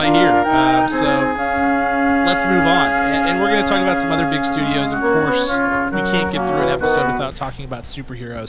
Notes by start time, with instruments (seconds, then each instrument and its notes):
0.00 bassoon D4, clarinet F4, oboe A#4, flute F5
0.44 bassoon D#4, clarinet D#4, flute G5
0.90 bassoon C4, oboe G#4, flute G#5
1.35 bassoon C#4, clarinet C#4, flute F5
3.37 bassoon C#3
4.58 bassoon G#3
4.90 oboe F#4
4.99 bassoon A#3, flute C#5
5.25 bassoon B3
5.47 bassoon C#4, oboe F4
5.67 bassoon C#3
5.91 bassoon F#3, oboe F#4, flute A#4
6.32 clarinet A#3, oboe C#4, flute F#4
6.55 bassoon E3
6.79 bassoon D#3, clarinet B3, oboe F#4, flute B4
7.01 bassoon B2